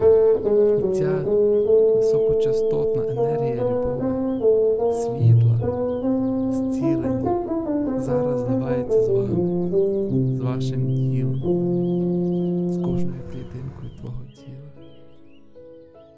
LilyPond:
\new Staff \with { instrumentName = "tuba" } { \time 4/4 \tempo 4 = 147 a4 gis4 fis4 gis4 | a2.~ a8. ais16~ | ais8. b4 c'4 a4 ais16~ | ais8. ais,4 b4 c'4~ c'16~ |
c'8. e'8 c'8 f'8 e'8 d'8 c'8 b16~ | b8. c'8 b8 a8 g8 f4 g16~ | g8. c2.~ c16 | f1 | }